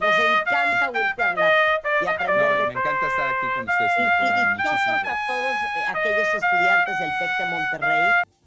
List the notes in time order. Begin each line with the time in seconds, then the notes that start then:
0.00 D#5
0.45 F5
0.93 G5
1.18 F5
1.36 D#5
1.84 D5
2.06 D#5
2.18 F5
2.27 D5
2.75 C5
3.66 F5
4.58 G5
5.04 G#5
5.94 D#5
6.41 F5
6.86 F#5
7.80 F5